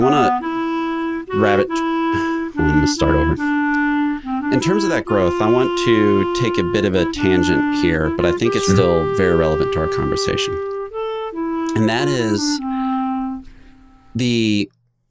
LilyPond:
\new Staff \with { instrumentName = "clarinet" } { \time 4/4 \tempo 4 = 143 b4 e'2 fis'4 | e'2 d'4 e'4 | d'2 c'8 d'8 e'4 | f'1~ |
f'8 e'8 d'2 e'8 f'8 | g'1~ | g'2 a'4 e'4~ | e'8 f'8 e'8 d'8 c'2 | }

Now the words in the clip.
want to rabbit i'm going to start over in terms of that growth, I want to take a bit of a tangent here, but I think it's sure. still very relevant to our conversation. And that is the